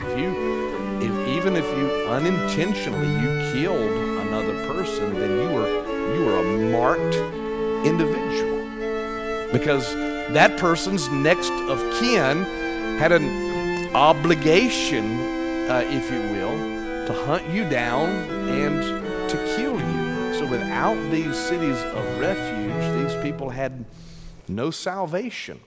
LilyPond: <<
  \new Staff \with { instrumentName = "violin" } { \time 4/4 \tempo 4 = 82 b'4. cis''8 d''4 e''8 fis''16 g''16 | fis''4 e''2 d''4 | cis''4 b'4 a'2 | e''4 f''2 a''4 |
g''2 a''4 g''4~ | g''1 | fis''4 e''4 fis''4 g''4~ | g''4 fis''8 e''8 fis''4 e''4 | }
  \new Staff \with { instrumentName = "viola" } { \time 4/4 fis'4 g'4 a'4 b'4 | a'2~ a'8 gis'8 fis'8 gis'8 | a'4. gis'8 a'2~ | a'2. d''4~ |
d''4 c''2.~ | c''2. b'4~ | b'2 a'4 g'8 a'8 | b'1 | }
  \new Staff \with { instrumentName = "viola" } { \time 4/4 d'1~ | d'4 cis'2 d'4 | e'4.~ e'16 d'16 cis'2~ | cis'4 d'2 f'4~ |
f'4 e'4 f'4 e'4~ | e'1 | dis'4 e'4 dis'4 b4 | e'2 dis'4 gis'4 | }
  \new Staff \with { instrumentName = "double bass" } { \time 4/4 b8 a8 g4 fis4 g4 | d4 a2 b4 | cis'8 d'8 e'8 e8 a2~ | a4 d'2~ d'8 c'8 |
ais4. a8 g8 f8 c'4~ | c'2 b8 a8 b4~ | b8 a8 g4 fis4 e8 fis8 | g8 a8 b4 b,4 e4 | }
>>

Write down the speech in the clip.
If you if even if you unintentionally you killed another person, then you were you were a marked individual. Because that person's next of kin had an obligation, uh, if you will, to hunt you down and to kill you. So without these cities of refuge, these people had no salvation.